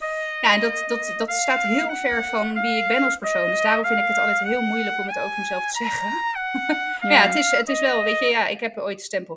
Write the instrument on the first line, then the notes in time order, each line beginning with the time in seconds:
trumpet
0.00 D#5
1.27 F5
1.89 F#5
2.55 F5
3.22 D#5
3.83 F5
4.45 F#5
5.08 G#5
5.74 A#5
6.34 F#5
7.01 F5
7.67 D#5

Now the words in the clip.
Ja, en dat, dat, dat staat heel ver van wie ik ben als persoon. Dus daarom vind ik het altijd heel moeilijk om het over mezelf te zeggen. Ja, ja het, is, het is wel, weet je, ja, ik heb ooit een stempel